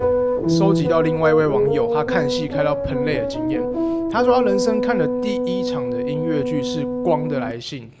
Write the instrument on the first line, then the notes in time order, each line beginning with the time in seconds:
tuba
0.00 B3
0.42 E3
0.83 B3
1.21 A#3
1.47 G#3
1.66 A#3
2.06 B3
2.51 C#4
2.91 B3
3.12 C#4
3.33 D#4
3.53 B3
3.73 E4
4.16 B3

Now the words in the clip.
收集到另外一位网友他看戏开到喷泪的经验，他说他人生看的第一场的音乐剧是《光的来信》，